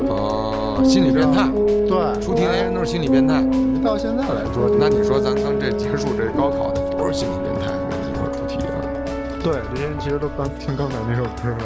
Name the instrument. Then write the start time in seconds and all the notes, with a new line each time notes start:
tuba
0.00 C#4
0.76 C4
1.51 G#3
2.29 A#3
3.06 C4
3.81 C#4
4.57 G#3
6.34 C#4